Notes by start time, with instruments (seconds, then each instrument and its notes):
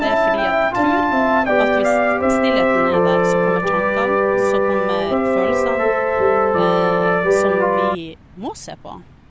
0.00 tuba C#4, trombone E4, horn E5, trumpet A5
0.37 trumpet G5
0.71 tuba D4, trombone F4, horn F5, trumpet A5
1.11 tuba C4, horn E5
1.45 tuba B3, trombone G4, horn D5, trumpet G5
1.83 trumpet F5
2.18 tuba C4, horn C5, trumpet E5
2.91 tuba F3, trombone A4, trumpet D5
3.61 tuba G3, trombone G4, horn B4
5.08 tuba C4, horn C5, trumpet E5
5.47 tuba B3
5.78 tuba A3, trombone A4
6.19 tuba G3
6.53 tuba F3, trumpet D5
7.23 tuba G3, trombone G4, horn B4
7.60 trombone F4